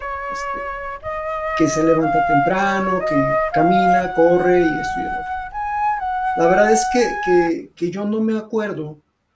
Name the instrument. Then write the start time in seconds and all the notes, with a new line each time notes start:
flute
0.00 C#5
1.01 D#5
2.00 F5
2.51 C#5
3.00 D#5
3.51 F5
4.01 F#5
5.51 G#5
5.99 F#5
6.98 G#5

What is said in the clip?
este, que se levanta temprano, que camina, corre y esto y el otro. La verdad es que, que, que, yo no me acuerdo